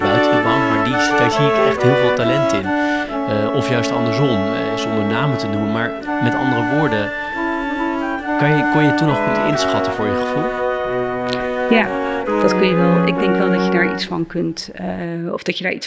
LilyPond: <<
  \new Staff \with { instrumentName = "clarinet" } { \time 4/4 \tempo 4 = 137 d''4 e''4 fis''4 e''4 | d''4 e''4 fis''4 e''4~ | e''1~ | e''4.~ e''16 fis''2 a''16~ |
a''2~ a''16 g''8 fis''4~ fis''16~ | fis''8. e''2 dis''4~ dis''16~ | dis''2. cis''4 | b'2 ais'2 | }
  \new Staff \with { instrumentName = "trumpet" } { \time 4/4 a'2~ a'8 d''8 cis''4 | b'4 a'2.~ | a'1~ | a'1~ |
a'1~ | a'8. b'4 fis'2~ fis'16~ | fis'1 | gis'2 fis'2 | }
  \new Staff \with { instrumentName = "saxophone" } { \time 4/4 fis'4 e'4 d'8 a'4 g'8 | fis'4 e'4 d'4 cis'4~ | cis'1~ | cis'4.~ cis'16 d'2~ d'16~ |
d'8. e'8. d'16 e'4 d'4~ d'16~ | d'4.~ d'16 cis'4 b4~ b16~ | b2. cis'4 | dis'4 cis'2. | }
  \new Staff \with { instrumentName = "cello" } { \time 4/4 d'4 cis'4 d'4 a4 | b4 cis'4 d'4 a4~ | a1~ | a4.~ a16 d'2~ d'16~ |
d'8. cis'2 d'4~ d'16~ | d'8. gis4 ais4 b4~ b16~ | b8. b,4~ b,16 b4 ais4 | gis8 fis8 f4 fis2 | }
>>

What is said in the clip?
buiten de bank. Maar die, daar zie ik echt heel veel talent in. Uh, of juist andersom, uh, zonder namen te noemen. Maar met andere woorden, kan je, kon je toen nog goed inschatten voor je gevoel? Ja, dat kun je wel. Ik denk wel dat je daar iets van kunt, uh, of dat je daar iets